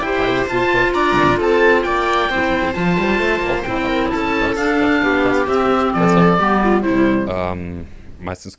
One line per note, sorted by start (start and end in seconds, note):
0.00 0.45 E4
0.00 0.49 G4
0.00 0.94 C5
0.00 0.46 G5
0.48 0.93 F4
0.48 2.31 F4
0.48 0.92 A5
0.92 1.39 D4
0.92 1.36 D5
0.92 1.38 A#5
1.36 1.85 C4
1.36 1.82 A4
1.36 1.82 A5
1.82 2.29 A#3
1.82 2.30 D5
1.82 2.73 G5
2.29 2.75 C4
2.29 2.73 E4
2.29 3.86 C5
2.73 2.98 F3
2.73 3.64 F4
2.73 3.63 A5
2.98 3.18 G3
3.18 3.39 A3
3.39 3.62 A#3
3.63 4.12 C4
3.63 4.56 E4
3.63 4.08 G5
3.86 4.09 A#4
4.09 4.56 C#4
4.09 5.03 A4
4.09 4.55 A5
4.56 5.01 D4
4.56 5.47 D4
4.56 5.47 F5
5.02 5.47 B3
5.02 5.93 G4
5.47 5.92 C4
5.47 6.38 C4
5.47 5.93 E5
5.93 6.39 F3
5.93 6.38 A4
5.93 6.82 D5
6.38 6.84 G3
6.38 6.83 B3
6.38 6.61 G4
6.63 6.83 F4
6.82 7.30 C3
6.82 7.28 E4
6.82 7.27 C5
6.88 7.33 G3